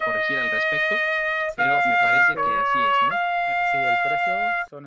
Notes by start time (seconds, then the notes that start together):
0.00 D#5
1.58 F5
2.36 C#5
3.10 F5